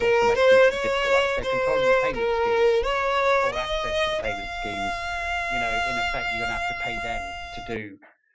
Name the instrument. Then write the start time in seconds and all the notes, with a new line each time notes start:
violin
0.00 A#4
0.35 C5
0.70 C#5
1.42 C5
2.13 A#4
2.83 C#5
3.52 D#5
4.24 F5